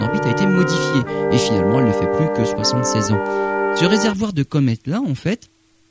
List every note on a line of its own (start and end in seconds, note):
0.00 1.02 D3
0.00 0.52 D4
0.00 1.04 F#4
0.00 1.03 A#4
0.52 1.03 C4
1.02 4.12 G3
1.02 2.59 A#3
1.02 3.10 D4
1.02 2.60 G4
2.60 3.08 C4
2.60 3.11 A4
3.08 4.12 D4
3.08 4.13 G4
3.08 4.13 A#4